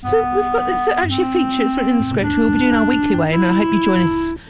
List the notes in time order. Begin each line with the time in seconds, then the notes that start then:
0.02 B3
1.08 C4
2.21 D4
3.29 E4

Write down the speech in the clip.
so we've got it's actually a feature. It's written in the script. We'll be doing our weekly weigh, and I hope you join us